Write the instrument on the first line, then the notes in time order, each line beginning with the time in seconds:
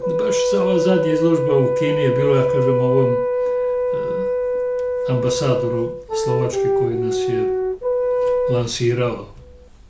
horn
0.00 B4
6.08 A4
6.52 G4
6.91 F#4
7.81 B4